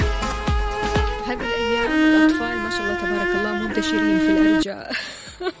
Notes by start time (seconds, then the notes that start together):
0.00 G#4
1.42 A#4
1.86 D#4
2.30 F4
3.73 D#4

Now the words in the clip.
هذه الأيام الأطفال ما شاء الله تبارك الله منتشرين في الأرجاء.